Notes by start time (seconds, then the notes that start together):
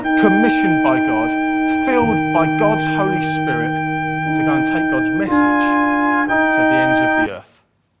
0.00 D#4 A#4 G5
2.01 D#3
4.25 D#4
5.26 D4 F4 G#5
6.28 D#4 G5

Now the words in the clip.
commissioned by God, filled by God's Holy Spirit to go and take God's message to the ends of the earth.